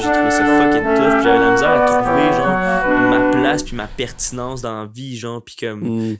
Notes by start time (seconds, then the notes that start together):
0.00 D4 A4 F#5
0.45 D3
0.82 A3 C#4 E5
1.02 G4
1.22 A#3 F#4 F#5
1.62 B3 D5
2.03 E3 G4 C#5
2.42 F#3 F#4
2.63 A#3
2.80 B2 D4 B4